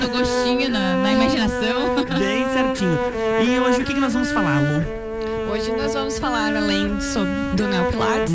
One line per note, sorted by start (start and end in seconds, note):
0.00 0.67 B3
0.70 1.38 C4
1.38 2.07 B3
2.08 2.76 C4
2.78 3.12 B3
3.12 3.45 A3
3.45 3.80 B3
3.83 4.12 C#4
4.12 4.81 D4
4.83 6.21 A3
6.21 6.89 D4
6.89 7.58 C#4
7.60 7.93 B3
7.93 8.28 A3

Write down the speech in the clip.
no gostinho, na, na imaginação. Bem certinho. E hoje o que, que nós vamos falar, Lu? Hoje nós vamos falar, além sobre, do Neopilates,